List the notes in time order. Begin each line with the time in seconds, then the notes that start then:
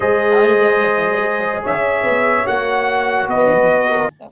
0.00 G#3 G#4 C5 D#5
1.62 C#4 C#5 E5
2.03 B3
2.45 A#3 F#4 F#5
3.28 B3 B4 D#5
3.90 A#4